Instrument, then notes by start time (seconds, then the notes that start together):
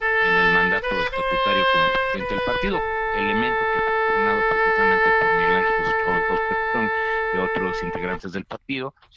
oboe
0.00 A4
0.82 B4
1.12 C5
2.18 B4
2.72 A4